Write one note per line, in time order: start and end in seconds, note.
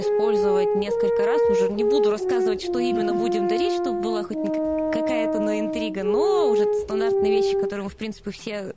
0.00 0.86 G#4
0.87 1.73 A#4
1.74 2.17 G#4
2.18 2.61 F#4
2.63 4.30 F4
4.30 6.00 D#4
6.00 6.86 G#4
6.88 7.74 G4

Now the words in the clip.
использовать несколько раз. Уже не буду рассказывать, что именно будем дарить, чтобы была хоть какая-то но интрига, но уже стандартные вещи, к которым, в принципе, все